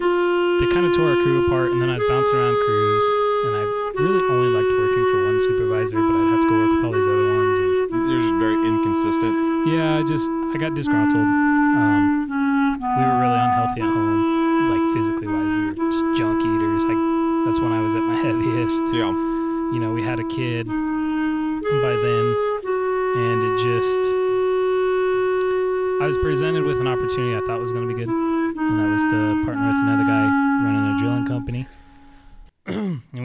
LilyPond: \new Staff \with { instrumentName = "clarinet" } { \time 4/4 \tempo 4 = 61 f'2 gis'2 | fis'2 e'4 fis'4 | e'2. d'4~ | d'8 cis'8 b4 e'4. dis'8 |
e'1~ | e'4 dis'4 gis'4 fis'4~ | fis'1~ | fis'8 e'8 dis'4 cis'2 | }